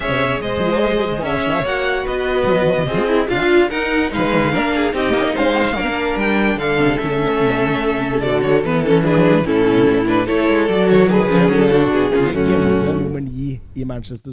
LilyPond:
<<
  \new Staff \with { instrumentName = "violin" } { \time 4/4 \tempo 4 = 146 e''4 dis''2 e''4 | fis''4 dis''2. | f''4 fis''4 f''2 | dis''4 f''2 g''4 |
f''4 e''2. | d''8 cis''8 b'8 a'8 b'4 a'4~ | a'8 b'8 cis''4 d''8 cis''8 b'4 | a'4 gis'4 fis'2 | }
  \new Staff \with { instrumentName = "violin" } { \time 4/4 cis''4 c''2 cis''4~ | cis''4 b'2 f'8 e'8 | f'4 ais'4 b'4 ais'8 gis'8 | g'4 c''4 ais'2 |
a'1~ | a'2 gis'4 e'4~ | e'4 a'2 gis'4~ | gis'8 fis'4 f'8 cis'2 | }
  \new Staff \with { instrumentName = "viola" } { \time 4/4 gis'1 | fis'2. gis'4 | f'4 dis'2 d'4 | dis'2 d'2~ |
d'4 cis'2. | fis'4 b8 cis'8 d'4 cis'4~ | cis'8 d'8 e'4 fis'4 gis'8 cis'8~ | cis'8 d'4 cis'16 b16 a2 | }
  \new Staff \with { instrumentName = "cello" } { \time 4/4 cis'4 gis2 cis'4 | ais4 b2 c'4 | d'4 dis'4 gis4 ais4 | c'8 ais8 gis4 ais4 g4 |
d4 a2. | d4 e2 a,4~ | a,4 a8 gis8 fis4. f8 | fis8 d8 b,8 cis8 fis,2 | }
>>